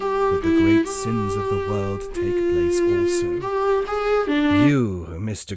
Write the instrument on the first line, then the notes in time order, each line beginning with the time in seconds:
viola
0.00 G4
0.42 E4
0.84 G4
2.15 F4
3.41 G4
3.87 G#4
4.27 D4